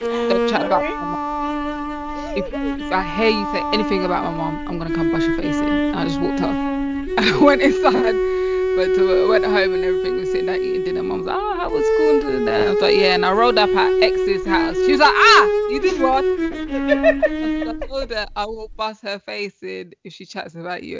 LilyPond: \new Staff \with { instrumentName = "viola" } { \time 4/4 \tempo 4 = 108 ais4 d'2.~ | d'8 cis'8 d'2.~ | d'8. e'4 d'4 cis'4~ cis'16~ | cis'8. fis'2.~ fis'16~ |
fis'1~ | fis'4 a'4 gis'2 | fis'2 e'8 fis'8 gis'4~ | gis'8 fis'16 e'16 fis'8 e'16 dis'16 cis'4 dis'4 | }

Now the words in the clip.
don't chat about my mum. If, if I hear you say anything about my mum, I'm gonna come bust your face in." And I just walked off. I went inside, went to went home and everything was sitting there eating dinner. Mum was like, "Oh, how was school?" And da- da- da." I was like, "Yeah." And I rolled up at ex's house. She was like, "Ah, you did what?" I I told her I will bust her face in if she chats about you